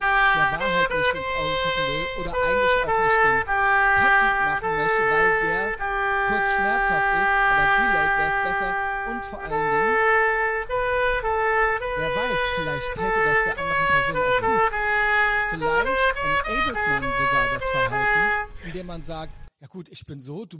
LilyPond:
\new Staff \with { instrumentName = "oboe" } { \time 4/4 \tempo 4 = 104 g'4 c''8 b'8 c''2 | b'4 a'4 g'2 | a'2 g'2~ | g'1~ |
g'8 a'2 b'4 a'8~ | a'8 b'2 a'4 cis''8~ | cis''8 b'8 a'8 gis'4. ais'8 c''8 | cis''8 dis''8 gis'8 cis''4 c''8 gis'4 | }